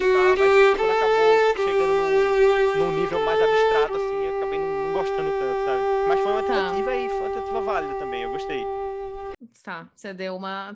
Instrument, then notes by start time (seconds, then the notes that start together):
violin
0.00 F#4
0.36 G4
0.77 A4
1.56 G4
3.13 A4
3.88 G4